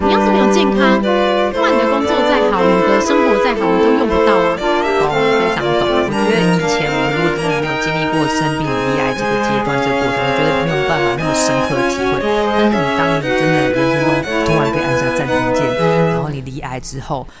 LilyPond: <<
  \new Staff \with { instrumentName = "violin" } { \time 4/4 \tempo 4 = 118 b'4. c''8 d''4 c''4 | d''4 c''4 b'4 a'4 | c''4 d''8 e''8 f''4 d''4 | ais''4 f''4. ais''16 gis''16 g''4 |
ais''4 gis''2 f''4~ | f''4 fis''4 gis''2 | dis''4 e''4 fis''4 gis''4 | fis''8 gis''16 a''16 gis''4 fis''8 e''4. | }
  \new Staff \with { instrumentName = "clarinet" } { \time 4/4 g'2 b'4 a'4~ | a'8 gis'8 a'4 gis'4 e'4 | a'4 f'8 g'8 a'4 f'4 | ais'1~ |
ais'4 gis'4 c''4 cis''4~ | cis''2 dis''4 cis''4~ | cis''8 c''8 cis''4 b'2 | cis''4 b'2. | }
  \new Staff \with { instrumentName = "saxophone" } { \time 4/4 d'4. e'8 f'4 e'4 | d'4 e'2 c'4 | e'4 d'4 c'4 ais8 c'8 | d'8 dis'8 d'8 dis'8 f'8 d'8 dis'4~ |
dis'2 gis'2~ | gis'4 fis'8 f'8 dis'4 f'8 fis'8 | gis'2 fis'4 e'8 dis'8 | e'2 dis'4 gis'4 | }
  \new Staff \with { instrumentName = "cello" } { \time 4/4 g2. a4 | b4 c'8 d'8 e'4 a4~ | a4 ais4 a4 ais8 a8 | g8 f8 ais8 c'8 d'8 ais8 dis'4~ |
dis'4 c'4 gis4 cis'4 | c'4 ais4 c'4 cis'4 | gis4 cis'4 dis'4 e'4 | a4 b2 e4 | }
>>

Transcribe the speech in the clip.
你要是没有健康，不管你的工作再好，你的生活再好，你都用不到啊。懂，非常懂。我觉得以前我们如果真的没有经历过生病、离癌这个阶段、这个过程，我觉得没有办法那么深刻的体会。但是你当你真的人生中突然被按下暂停键，然后你离癌之后，